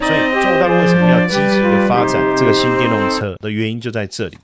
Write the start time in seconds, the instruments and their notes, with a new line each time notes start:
0.00 cello C4, saxophone D#4, clarinet D5, trumpet D#5
0.32 saxophone G4, clarinet C5
0.64 cello F3, saxophone G#4, trumpet D5
0.97 saxophone D4
1.28 cello G3, saxophone G4, clarinet B4
1.59 saxophone F4
1.92 cello C3, saxophone D#4, clarinet G4, trumpet C5
2.57 cello C4
2.91 clarinet A4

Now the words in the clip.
所以中国大陆为什么要积极的发展这个新电动车的原因就在这里。